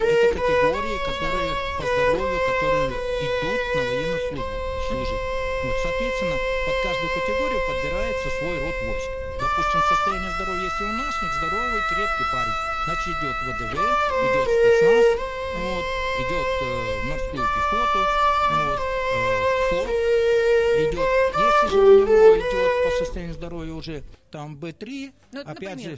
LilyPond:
\new Staff \with { instrumentName = "viola" } { \time 4/4 \tempo 4 = 83 ais'8 b'8 cis''4. b'8 c''4 | b'2 c''2~ | c''1~ | c''4 d''4 e''2~ |
e''2. d''8 c''8 | ais'4 c''2. | d''2 c''4. ais'8~ | ais'4 c''8 d''8 g'8 a'8 b'4 | }